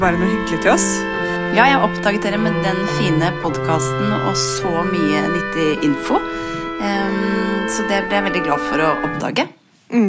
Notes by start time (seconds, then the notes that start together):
0.00 A3 E4 A4 C5
0.57 G3
1.16 F3 F4
2.30 E3 B4 D5
2.86 D3
3.47 C3 G4 C5 E5
4.60 G3 B4 D5
5.74 G#3 E4 E5
6.90 A3 A4 C5
8.06 B3 D4 D5
8.64 G#4